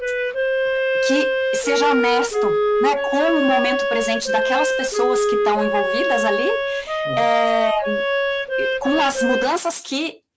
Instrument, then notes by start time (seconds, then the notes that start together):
clarinet
0.00 B4
0.34 C5
1.64 A#4
2.30 G#4
2.92 C#5
4.24 C5
4.91 G#4
5.55 C#5
6.86 D#5
7.82 C#5
8.48 C5
8.81 C#5
9.14 C5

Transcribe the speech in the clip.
que seja honesto, né, com o momento presente daquelas pessoas que estão envolvidas ali, é, com as mudanças que